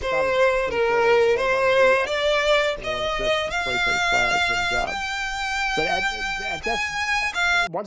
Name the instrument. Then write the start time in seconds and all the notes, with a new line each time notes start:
violin
0.02 C5
0.70 A#4
1.36 C5
2.06 D5
2.83 D#5
3.50 F5
4.86 G5
6.63 G#5
7.34 F5